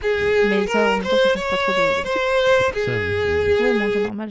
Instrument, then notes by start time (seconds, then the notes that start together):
violin
0.02 G#4
0.67 A#4
1.04 C5
1.36 C#5
2.04 C5
2.73 G#4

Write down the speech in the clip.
mais ça en même temps ça change pas trop de- d'habitude. Tu fais pas ça, oui, j'allais dire. Ouais, moi en temps normal,